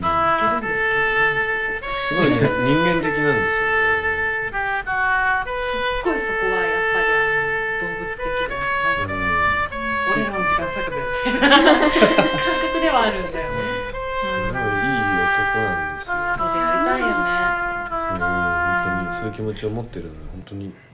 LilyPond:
\new Staff \with { instrumentName = "oboe" } { \time 4/4 \tempo 4 = 99 e'4 a'2 cis''4 | b'4 a'2~ a'8 g'8 | fis'4 b'4 a'2~ | a'4. b'8 cis''4 d''4 |
cis''4 d''8 c''8 b'4 c''4~ | c''2 b'4 c''4 | g'2~ g'8 f'8 e'4 | f'4. e'8 f'2 | }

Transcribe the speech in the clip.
いや泣けるんですけど何これ。すごいね。人間的なんですよね。すっごいそこはやっぱりあの動物的だよね。なんてういうの？ん。俺らの時間割くぜみたいな感覚ではあるんだよね。すごいいい男なんですよ。そうでやりたいよね。うん。本当にそういう気持ちを持ってるのは本当に